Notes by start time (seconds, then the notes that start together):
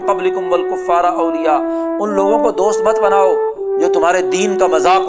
0.00 F#4
1.04 E4
2.05 D4
2.53 A4
3.56 G4
4.07 F#4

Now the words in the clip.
قبلکم والکفار اولیاء۔ ان لوگوں کو دوست مت بناؤ جو تمہارے دین کا مذاق